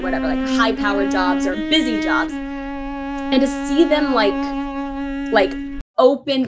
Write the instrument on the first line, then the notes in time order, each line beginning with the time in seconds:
viola
0.00 C4
0.76 C#4
1.52 D#4
2.29 C#4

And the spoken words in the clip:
whatever like high power jobs or busy jobs and to see them like like open